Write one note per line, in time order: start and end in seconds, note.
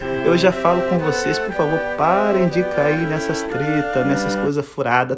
0.00 0.50 C3
0.00 0.51 E4
0.00 0.47 G4
0.00 0.49 C5
0.49 0.99 C4
0.49 1.01 G4
0.49 1.52 C5
0.49 0.99 E5
0.99 1.24 B3
0.99 1.50 A4
0.99 1.48 F#5
1.26 1.51 A3
1.48 2.00 B3
1.48 2.73 G4
1.48 2.02 D5
1.48 1.98 G5
1.98 2.48 C4
1.98 2.50 C5
1.98 2.48 E5
2.48 2.98 B3
2.48 2.98 D5
2.48 3.50 G5
2.73 2.98 F4
2.98 3.49 C#4
2.98 3.50 E4
2.98 3.98 A4
3.49 3.99 D4
3.49 4.48 D4
3.49 4.48 F5
3.99 4.48 G3
3.99 4.48 B4